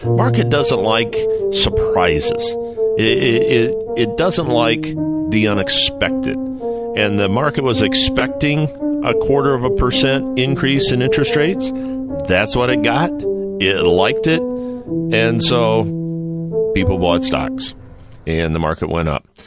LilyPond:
\new Staff \with { instrumentName = "tuba" } { \time 4/4 \tempo 4 = 109 ais,4 ais4 a8 g8 a4 | ais4 a8 g8 a4 ais4 | dis4 dis'4 cis'4 c'4 | ais2 c'4 cis'4 |
d'8 a8 ais8 g8 c'4 f8 g8 | a8 ais8 c'4 cis'4 d'4 | g4 a4 b4 e4~ | e2 a8 b8 c'4 | }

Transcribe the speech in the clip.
Market doesn't like surprises. It, it, it doesn't like the unexpected. And the market was expecting a quarter of a percent increase in interest rates. That's what it got. It liked it. And so people bought stocks and the market went up.